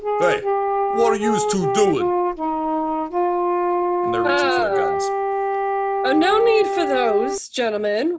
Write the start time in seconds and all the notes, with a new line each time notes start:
0.00 G#4
0.40 G4
1.17 G#4
1.56 G4
1.95 F4
2.34 D#4
3.09 F4
4.67 G4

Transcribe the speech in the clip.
"Hey, what are you two doing?" And they're reaching for their guns. oh, no need for those, gentlemen.